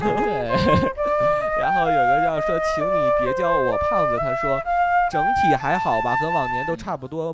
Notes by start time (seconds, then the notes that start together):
0.00 G#4
0.48 C5
0.96 D5
1.40 D#5
1.62 G5
1.85 F5
2.33 D#5
2.79 D5
3.25 C5
3.71 D5
4.17 E5
4.64 F5
5.11 G5
5.58 A5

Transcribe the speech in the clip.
对，然后有一个叫说，请你别叫我胖子。他说，整体还好吧，和往年都差不多。